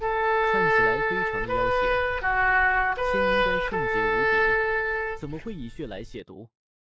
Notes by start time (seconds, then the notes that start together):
0.00 A4
1.48 B4
2.22 F#4
2.97 B4
3.71 A4